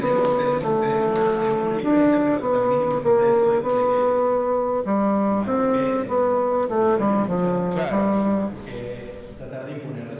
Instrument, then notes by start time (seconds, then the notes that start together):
bassoon
0.00 B3
0.62 A3
1.82 D4
2.40 B3
3.03 A#3
3.62 B3
4.85 G3
5.45 C4
6.08 B3
6.69 A3
6.98 G3
7.27 F3
7.90 G3